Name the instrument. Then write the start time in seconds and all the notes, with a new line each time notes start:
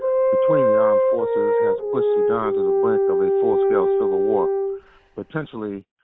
horn
0.00 C5
1.18 A#4
1.78 G#4
2.41 G4